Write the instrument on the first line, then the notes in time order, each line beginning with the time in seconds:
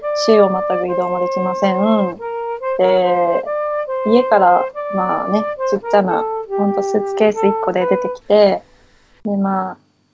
saxophone
0.00 D5
0.86 C5
2.18 A#4
2.59 C5
2.78 A#4
3.02 C5
3.44 D5
3.86 C5
4.73 D5
5.56 C5
5.81 A#4
6.03 A4
6.45 G4
7.31 A4
7.77 B4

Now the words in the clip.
州をまたぐ移動もできません。で、家からまあね、ちっちゃな、ほんとスーツケース1個で出てきて、で、まあ、